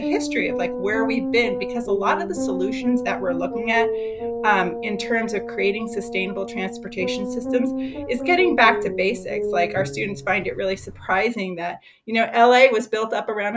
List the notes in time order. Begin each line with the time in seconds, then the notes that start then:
0.00 D4
0.48 B3
0.92 C4
1.43 B3
1.86 G3
2.35 C4
2.81 B3
3.27 C4
3.50 A#3
3.72 A3
4.18 A#3
7.00 B3
7.43 C4
7.94 C#4
8.18 C4
8.37 A#3
8.62 G#3
8.84 F#3
9.28 G#3
9.75 C#3